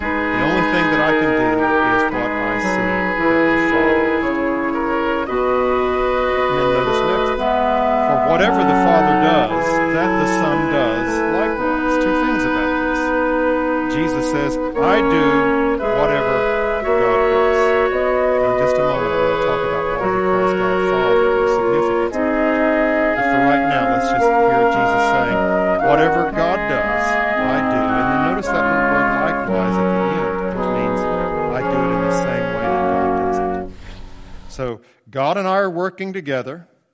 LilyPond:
<<
  \new Staff \with { instrumentName = "flute" } { \time 4/4 \tempo 4 = 57 b'4 ais'4 b'2 | cis''4 dis''2 e''4 | fis''4 gis''2 fis''4~ | fis''2. e''4~ |
e''4 dis''4 cis''2~ | cis''4 dis''4 f''2 | dis''8 f''16 fis''16 dis''2 cis''4 | ais'4 gis'2 fis'4 | }
  \new Staff \with { instrumentName = "oboe" } { \time 4/4 gis'4. g'8 gis'2~ | gis'8 ais'8 b'2. | a'4 gis'8 a'8 b'2~ | b'2 cis''4 b'4 |
cis''4. b'4. ais'4~ | ais'4 gis'2 ais'4~ | ais'8 fis'8 gis'4. fis'8 f'4 | cis'4 dis'4 cis'2 | }
  \new Staff \with { instrumentName = "clarinet" } { \time 4/4 dis'2. e'4~ | e'4 fis'2 b4 | cis'8 dis'8 e'2 dis'4~ | dis'2 cis'4 gis'4 |
fis'2 gis'4 fis'4~ | fis'8 f'8 dis'4 cis'2~ | cis'4. ais8 c'4 gis4 | fis4. f16 dis16 f4 ais4 | }
  \new Staff \with { instrumentName = "bassoon" } { \time 4/4 gis4 dis4 gis8 fis8 e8 dis8 | cis4 b,4 b8 a8 gis4 | fis4 e8 fis8 gis8 a8 b4~ | b2 ais4 gis4 |
ais4 b4 e4 fis4 | ais4 c'4 cis'8 c'8 ais8 gis8 | fis8 dis8 gis4 gis,4 cis4 | fis4 b,4 cis4 fis,4 | }
>>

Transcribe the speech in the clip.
The only thing that I can do is what I see that the Father is doing. And then notice next. For whatever the Father does, that the Son does likewise. Two things about this. Jesus says, I do whatever God does. Now, in just a moment, I'm going to talk about why he calls God Father and the significance of that. But for right now, let's just hear Jesus saying, Whatever God does, I do. And then notice that little word likewise at the end, which means I do it in the same way that God does it. So God and I are working together.